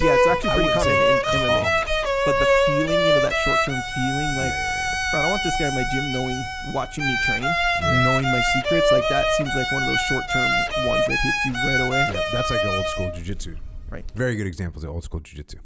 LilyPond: \new Staff \with { instrumentName = "violin" } { \time 4/4 \tempo 4 = 146 b'4 dis''4 cis''4 dis''4 | e''8 dis''8 cis''2 d''4 | e''4 fis''2.~ | fis''1~ |
fis''4 g''4 f''4 e''4 | f''4 d''4 dis''4 fis''4~ | fis''4 f''4 dis''4 gis''4 | fis''4 f''8 dis''2~ dis''8 | }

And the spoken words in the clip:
yeah, it's actually pretty common in MMA. common. But the feeling, you know, that short term feeling, like, yeah, yeah, yeah. bro, I don't want this guy in my gym knowing, watching me train, Yeah. knowing my secrets. Like that seems like one of those short term ones that hits you right away. Yep, that's like the old school jujitsu. Right. Very good examples of old school jujitsu.